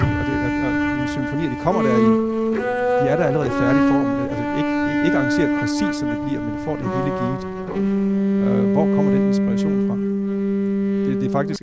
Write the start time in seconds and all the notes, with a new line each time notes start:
0.00 D4
1.70 A3
2.58 B3
3.46 C#4
4.29 D4
6.83 F#3
7.72 G3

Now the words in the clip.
det, og, det, og, og mine symfonier, de kommer der i, de er der allerede i færdig form. Altså ikke, ikke, ikke arrangeret præcis, som det bliver, men det får det hele givet. Uh, hvor kommer den inspiration fra? Det, det er faktisk,